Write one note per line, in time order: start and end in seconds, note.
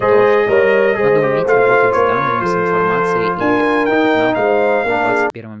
0.00 0.47 G#3
0.00 0.48 G#4
0.00 0.47 C5
0.00 1.44 D#5
0.48 0.96 G3
0.48 0.94 A#4
0.48 0.97 C#5
0.94 1.45 G#3
0.94 1.19 G#4
0.94 2.17 C5
1.22 1.46 G4
1.45 1.94 A3
1.45 3.89 F4
1.45 1.92 F5
1.92 2.40 A#3
1.92 2.40 C#5
2.17 2.41 A#4
2.40 3.37 F3
2.40 3.36 A4
2.40 3.37 C5
3.36 3.88 D4
3.36 4.33 A#4
3.36 3.85 G#5
3.85 4.36 D#4
3.85 4.86 D#4
3.85 4.34 G5
4.34 4.84 G#3
4.34 4.86 C5
4.34 5.30 F5
4.84 5.30 A#3
4.84 5.30 D4
4.84 5.06 A#4
5.06 5.30 G#4